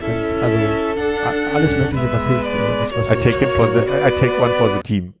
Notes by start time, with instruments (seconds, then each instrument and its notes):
0.00 cello C#4, viola E4, violin A4 E5
0.96 viola D4, cello D4, violin F#5
1.45 viola C#4
1.91 cello G#3, viola B3, violin B4 E5
2.43 violin D5
2.90 cello A#3, viola F#4, violin C#5
3.86 cello B3, violin B4 D5